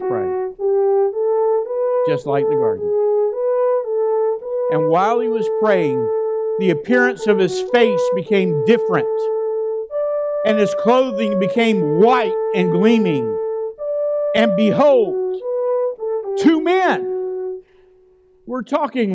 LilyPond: \new Staff \with { instrumentName = "horn" } { \time 4/4 \tempo 4 = 109 fis'4 g'4 a'4 b'4 | a'4 gis'4 b'4 a'4 | b'4 a'2.~ | a'8 g'8 a'8 fis'8 b'4 a'4~ |
a'2 d''2 | cis''4 a'2.~ | a'4 d''2 fis'4 | b'4 a'8 g'8 fis'2 | }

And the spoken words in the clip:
praying, just like the garden. And while he was praying, the appearance of his face became different, and his clothing became white and gleaming. And behold, two men were talking